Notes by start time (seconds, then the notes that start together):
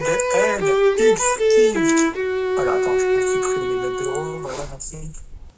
0.00 B4
0.60 G4
0.97 A4
1.18 B4
1.38 A4
1.75 E4
2.15 F#4